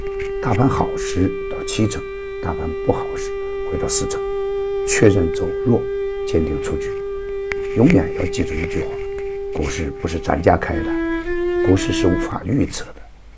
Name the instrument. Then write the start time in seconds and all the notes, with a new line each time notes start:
viola
0.00 G4
10.71 E4
11.25 F4
11.76 E4